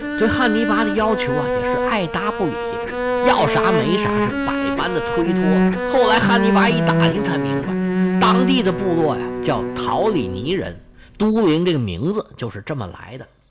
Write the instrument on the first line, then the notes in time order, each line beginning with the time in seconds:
cello
0.00 D4
1.00 B3
1.93 A#3
2.89 B3
3.37 A3
3.84 G#3
4.30 C#4
4.80 A#3
5.25 F#3
5.74 B3
6.21 G3
6.68 E3
7.15 C#3
7.65 F#3
8.58 B2